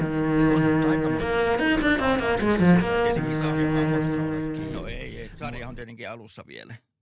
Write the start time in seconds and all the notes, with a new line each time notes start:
0.00 D#3
1.19 A#3
1.59 D#4
1.81 D4
1.99 C4
2.19 A#3
2.40 G#3
2.59 F3
2.79 A#3
3.15 D#3